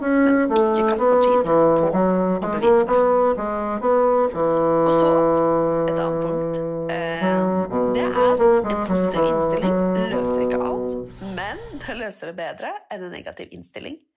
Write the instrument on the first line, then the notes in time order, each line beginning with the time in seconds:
bassoon
0.00 C#4
0.48 A3
0.97 B3
1.44 E3
1.92 F#3
2.41 G#3
2.60 A#3
2.86 B3
3.36 G#3
3.80 B3
4.33 E3
7.20 F#3
7.69 B2
8.13 B3
8.38 A#3
8.62 G#3
8.88 F#3
9.13 E3
9.61 F#3
10.08 B2